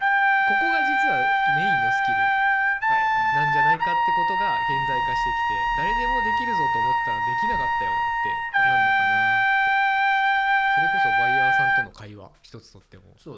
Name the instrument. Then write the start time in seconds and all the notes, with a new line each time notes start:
trumpet
0.00 G5
2.81 A5
3.79 A#5
8.52 G5